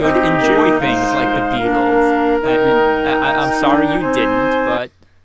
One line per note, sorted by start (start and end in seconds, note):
0.00 0.40 C4
0.00 1.60 D#4
0.00 0.81 G4
0.00 0.78 D#5
0.40 0.80 A#3
0.78 1.59 C5
0.78 2.38 F5
0.85 1.60 G#3
1.59 2.40 A#3
1.59 2.42 D4
1.59 3.99 A#4
2.41 3.21 D#3
2.41 4.78 D#4
2.41 4.00 G5
3.22 3.60 D#4
3.60 4.00 D4
4.00 4.78 C4
4.00 4.78 C5
4.00 4.78 G#5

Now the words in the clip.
could enjoy Youths. things like the Beatles. Uh, I, I, I'm sorry you didn't, but,